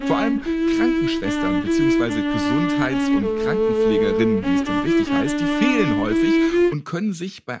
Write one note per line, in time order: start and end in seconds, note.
0.00 0.41 C#4
0.45 1.23 E4
1.23 1.64 D4
1.66 2.07 E4
2.08 2.90 D4
2.90 3.21 C#4
3.21 4.42 A3
4.42 4.63 C#4
4.65 4.86 D4
4.86 5.07 E4
5.07 5.24 C#4
5.24 6.07 D4
6.10 6.51 E4
6.51 6.72 F4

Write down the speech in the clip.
Vor allem Krankenschwestern bzw. Gesundheits- und Krankenpflegerinnen, wie es denn richtig heißt, die fehlen häufig und können sich bei